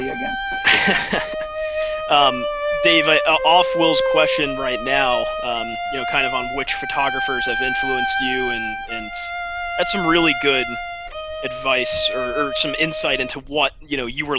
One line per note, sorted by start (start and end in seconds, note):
0.00 1.11 G5
1.12 2.18 D#5
2.18 3.29 D5
3.35 4.43 C5
4.43 5.54 D#5
5.56 6.67 F5
6.67 8.87 G5
8.87 11.10 F5
11.11 13.33 D#5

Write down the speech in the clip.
you again. um, Dave, I, uh, off Will's question right now, um, you know, kind of on which photographers have influenced you, and and that's some really good advice or, or some insight into what you know you were